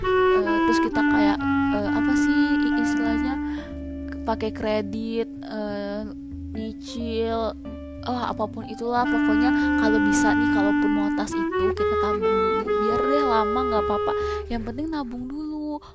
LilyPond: \new Staff \with { instrumentName = "clarinet" } { \time 4/4 \tempo 4 = 133 fis'4 e'4 d'4 cis'4 | d'1 | cis'1~ | cis'1~ |
cis'1 | d'1~ | d'4 e'8 fis'8 gis'4 a'4 | gis'1 | }